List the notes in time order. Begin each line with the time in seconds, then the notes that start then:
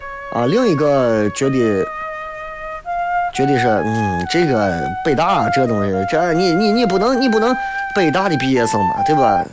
0.00 C#5
1.40 D#5
2.84 F5
3.32 F#5
3.77 G#5
4.23 F#5
5.24 F5
5.64 D#5
5.91 F5
7.10 G5
8.54 A5
8.96 G5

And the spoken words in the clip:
啊，另一个觉得觉得是嗯，这个北大这东西，这你你你不能你不能北大的毕业生嘛，对吧？